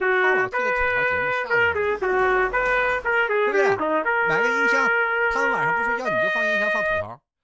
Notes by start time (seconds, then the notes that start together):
0.00 F#4
0.52 B4
1.49 A#4
1.74 G#4
2.01 F#4
2.52 B4
3.04 A#4
3.29 G#4
3.53 G4
3.79 D#4
4.04 A#4
6.04 D#5